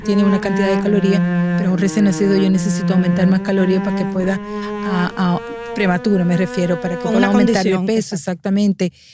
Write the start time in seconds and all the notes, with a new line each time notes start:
0.02 G#3
0.42 G3
0.83 F3
1.69 D#3
2.52 F3
3.35 G3
4.25 G#3
5.08 A#3
5.92 B3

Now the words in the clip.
tiene una cantidad de calorías pero un recién nacido yo necesito aumentar más calorías para que pueda, a, prematuro me refiero, para que pueda aumentar el peso, exactamente.